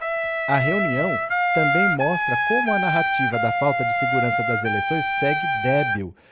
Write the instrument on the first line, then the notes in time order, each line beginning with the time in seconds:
trumpet
0.00 E5
1.29 F5
1.98 G#5
2.65 G5
3.32 F5
4.64 G5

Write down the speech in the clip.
A reunião também mostra como a narrativa da falta de segurança das eleições segue débil,